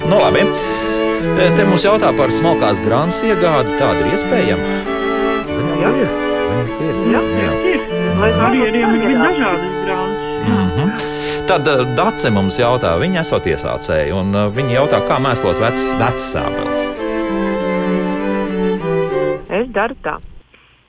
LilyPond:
<<
  \new Staff \with { instrumentName = "violin" } { \time 4/4 \tempo 4 = 99 d''4 cis''4 b'4 a'4~ | a'4 e''4 fis''2 | e''4 d''2 cis''4~ | cis''4 d''4 f''2 |
fis''1~ | fis''1 | d''4 e''2 d''4 | c''2 b'8 a'8 b'8 c''8 | }
  \new Staff \with { instrumentName = "violin" } { \time 4/4 a'2 gis'4 e'4~ | e'4 a'2. | g'4 fis'4 gis'4 a'4~ | a'1~ |
a'1~ | a'1 | g'1 | a'2. g'4 | }
  \new Staff \with { instrumentName = "viola" } { \time 4/4 fis'4 e'4. d'8 cis'4~ | cis'2 d'2 | cis'4 d'2 e'4~ | e'4 a4 d'2~ |
d'1~ | d'1~ | d'4 c'2 d'4 | e'4 d'2 g'8 fis'8 | }
  \new Staff \with { instrumentName = "cello" } { \time 4/4 d4 a4 e4 a,4~ | a,4 a4 d'4 fis8 g8 | a4 d4 b4 a4~ | a4 f8 e8 d2~ |
d1~ | d1 | b4 c'2 b4 | a8 g8 fis4 g8 fis8 e8 d8 | }
>>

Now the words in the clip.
Nu, labi. Te mums jautā par smalkās grāmatas iegādi. Tāda ir iespējama? Gan jau, ka Jā. ir. Gan jau, ka ir. Jā. Jā. Ir. Lai Karjeriem ir zinātu, bija kāda dažādas grāmatas. jā. Mhm. Tad e, Dace mums jautā, viņa esot iesācēji, un e, viņa jautā, kā mēslot vecas sābeles. Es daru tā.